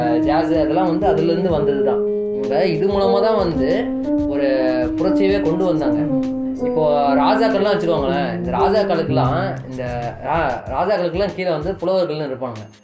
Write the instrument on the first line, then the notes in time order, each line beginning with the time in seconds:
tuba
0.00 D#4
1.01 G3
1.54 G#3
3.01 A#3
3.53 C4
4.04 D4
4.54 D#4
5.06 D4
5.51 D#4
5.82 D4
6.07 C4
6.59 B3
7.06 C4
7.56 G#3
8.05 F3
8.56 G3
9.07 C3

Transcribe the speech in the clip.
ஜாஸு அதெல்லாம் வந்து அதுலேருந்து வந்தது தான். இவங்க இது மூலமாக தான் வந்து ஒரு புரட்சியவே கொண்டு வந்தாங்க. இப்போ ராஜாக்கள்லாம் வச்சுக்கோங்களேன் இந்த ராஜாக்களுக்கெல்லாம் இந்த ராஜாக்களுக்கெல்லாம் கீழே வந்து புலவர்கள்னு இருப்பாங்க